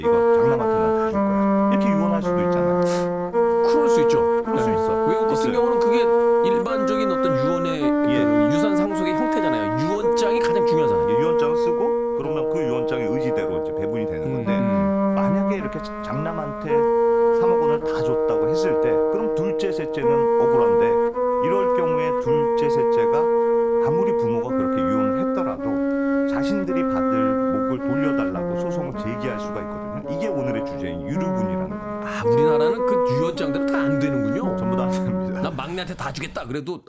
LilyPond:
\new Staff \with { instrumentName = "bassoon" } { \time 4/4 \tempo 4 = 54 ais8 a8 g4 f4 ais4 | a4 ais4 c'4 d'4 | dis'4 ais2 dis4~ | dis4 g4 gis4 ais4 |
dis2 ais4 b4 | ais2 c'4 cis'4 | c'4 cis'8 f8 gis4 cis4 | fis8 gis8 ais8 b8 cis'4 fis4 | }